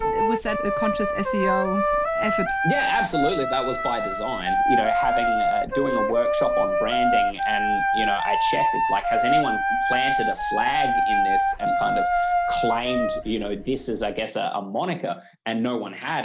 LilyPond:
\new Staff \with { instrumentName = "flute" } { \time 4/4 \tempo 4 = 145 a'4 d''2 c''4 | d''4 e''4 g''4. f''8 | e''2~ e''8. g''4 f''16~ | f''4.~ f''16 c''4 d''4~ d''16~ |
d''8. f''4 g''2 a''16~ | a''4.~ a''16 f''4 g''4~ g''16~ | g''4 gis''4 g''2 | f''2. dis''4 | }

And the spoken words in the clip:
Was that a conscious SEO effort? Yeah, absolutely. That was by design. You know, having uh, doing a workshop on branding, and you know, I checked. It's like, has anyone planted a flag in this and kind of claimed, you know, this is, I guess, a, a moniker, and no one had.